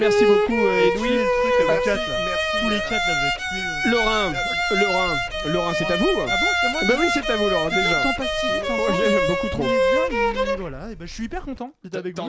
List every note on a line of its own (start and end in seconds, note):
0.00 0.48 G#4
0.49 0.97 A#4
0.99 1.94 B4
1.94 2.89 D#5
2.89 3.37 F5
3.38 4.33 F#5
4.33 5.29 F5
5.31 6.26 D#5
6.26 6.73 F5
6.73 6.97 F#5
6.97 7.21 F5
7.22 7.69 D#5
7.69 8.17 F5
8.21 8.62 D#5
8.62 9.58 C#5
9.61 10.09 C5
10.10 10.34 A#4
10.34 10.45 C5
10.45 10.57 C#5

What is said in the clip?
Merci beaucoup, euh, Edoui. le truc à vous Merci, quatre là. merci, Tous les euh, quatre là, vous avez tué le. Laurent, Laurent, Laurent, c'est à vous Ah bon, c'était moi Bah déjà oui, c'est à vous, Laurent, C'est bien, déjà. Le temps passe si vite Ouais, ensemble. j'ai beaucoup trop. On est bien, il... voilà. Et ben, je suis hyper content d'être T'as avec t'as vous.